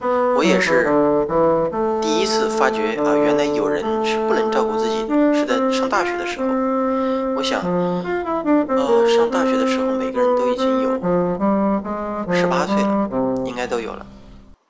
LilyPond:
\new Staff \with { instrumentName = "bassoon" } { \time 4/4 \tempo 4 = 142 b4 fis8 e8 d4 e4 | a2. d4~ | d4 a2. | d'4 c'4 f'4 c'4~ |
c'2 f4 f'8 e'8 | d'8 c'8 ais4 c'2 | b4 c'4 f4 g4 | gis4 f4 g4 c4 | }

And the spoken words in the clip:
我也是第一次发觉啊，原来有人是不能照顾自己的，是在上大学的时候。我想，呃，上大学的时候，每个人都已经有十八岁了，应该都有了。